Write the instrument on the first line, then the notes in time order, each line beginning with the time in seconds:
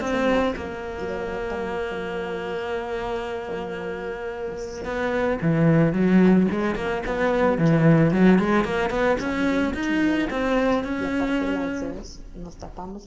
cello
0.00 C4
0.55 A#3
4.84 B3
5.41 E3
5.92 F#3
6.51 G#3
6.75 A#3
7.06 B3
7.58 E3
8.12 F#3
8.38 G#3
8.64 A#3
8.89 B3
9.19 C#4
9.74 D#4
10.30 C4
10.83 C#4